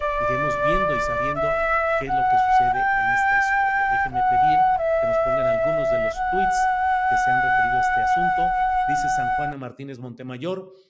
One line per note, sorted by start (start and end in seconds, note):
0.00 1.35 D5
1.35 2.03 E5
2.06 2.73 F#5
2.73 4.09 G5
4.11 4.77 F#5
4.77 6.12 E5
6.12 9.53 F#5